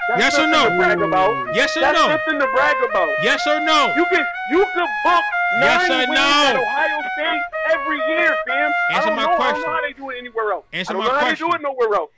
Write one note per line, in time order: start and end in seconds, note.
0.00 0.97 F5
0.97 1.45 C#5
1.46 2.41 D#5
2.41 2.89 C5
2.89 3.37 D#5
3.37 4.33 F5
4.33 4.81 F#5
4.83 5.31 G#5
5.31 5.78 F5
5.78 6.27 F#5
6.29 6.99 G#5
6.99 7.23 F#5
7.24 7.48 F5
7.52 7.72 D#5
7.72 7.96 C#5
7.97 8.45 D#5
8.47 8.94 F5
8.94 9.17 D#5
9.17 9.41 C#5
9.43 9.91 B4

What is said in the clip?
That's Yes or no? To brag about. Yes or That's no? nothing to brag about. Yes or no? You could you could book Yes nine or wins no? at Ohio State every year, fam. I don't my know. I don't know how they do it anywhere else. Answer I don't my know how they do it nowhere else.